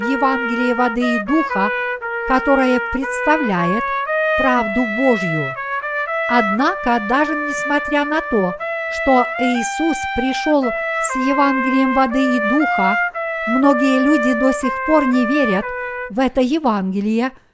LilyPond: \new Staff \with { instrumentName = "trumpet" } { \time 4/4 \tempo 4 = 119 ais'2 dis''8 cis''8 b'4 | ais'2 b'4 cis''4 | dis''4 e''2 cis''8 d''8 | e''4 d''2.~ |
d''4 e''4. f''8 g''4~ | g''4 e''4 c''2 | d''4 f''4 e''4 d''4~ | d''4 c''4 d''4 b'4 | }